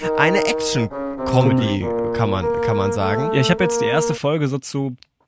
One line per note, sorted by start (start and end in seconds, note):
0.00 0.87 D#3
0.89 1.16 C#3
1.16 1.76 C3
1.80 2.39 A#2
2.40 2.98 A#3
2.98 3.57 A3
3.57 4.16 A#3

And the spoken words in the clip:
Eine Action-Comedy, kann man, kann man sagen. Ja, ich habe jetzt die erste Folge so zu